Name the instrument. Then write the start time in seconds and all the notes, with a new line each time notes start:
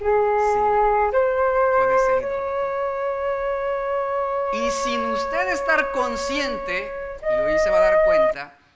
flute
0.00 G#4
1.12 C5
2.20 C#5
7.21 D#5